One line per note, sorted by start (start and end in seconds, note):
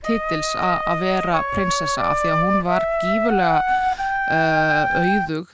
0.02 1.31 D#5
1.31 1.96 C#5
1.96 2.62 D5
2.66 3.28 E5
3.28 3.94 F#5
3.97 5.29 G5